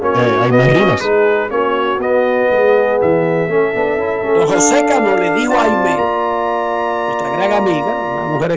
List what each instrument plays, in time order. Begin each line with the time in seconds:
0.00 tuba A#3, trombone C#4, horn F#4, trumpet C#5
0.49 trombone B3, tuba B3, trumpet D#5
0.77 trombone C#4
0.99 tuba G#3, trombone D#4, horn G#4, trumpet B4
1.49 tuba A#3, trombone C#4, horn F#4, trumpet C#5
1.98 tuba B3, trombone B3, trumpet D#5
2.51 tuba G#3, horn G#4
3.01 tuba E3, trumpet E5
3.47 tuba A3, trombone C#4, horn A4
3.73 tuba B3, trombone D4
3.97 tuba C#4, trombone E4
4.22 tuba A3, trombone C#4
4.45 tuba D4, trombone D4, trumpet F5
5.46 trombone F4, horn D5, trumpet A5
5.72 tuba C4
5.95 tuba A#3, trumpet A#5